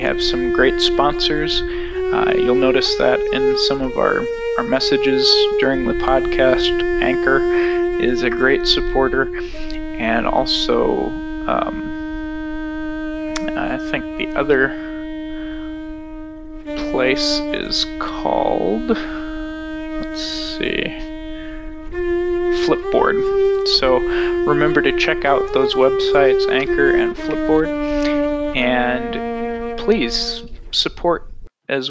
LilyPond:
\new Staff \with { instrumentName = "viola" } { \time 4/4 \tempo 4 = 63 f'2 fis'4 gis'4 | ais'4 gis'4 f'2~ | f'2 dis'2~ | dis'1~ |
dis'4. d'4 dis'4.~ | dis'2. f'4 | g'4 f'4. g'16 gis'16 g'4 | f'8 dis'8 d'4 ais2 | }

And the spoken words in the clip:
have some great sponsors. Uh, you'll notice that in some of our, our messages during the podcast. Anchor is a great supporter, and also, um, I think the other place is called, let's see, Flipboard. So remember to check out those websites, Anchor and Flipboard, and please support as